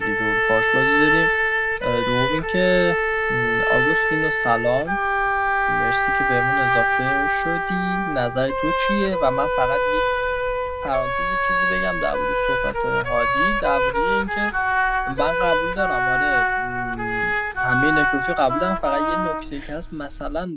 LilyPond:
\new Staff \with { instrumentName = "oboe" } { \time 4/4 \tempo 4 = 99 a'2. b'4 | a'1 | g'1~ | g'2 c''4 b'4~ |
b'2 cis''2 | b'4 ais'8 cis''4 b'8 ais'8 gis'8 | fis'4 b'4 fis'2 | gis'4 fis'4. e'8 dis'4 | }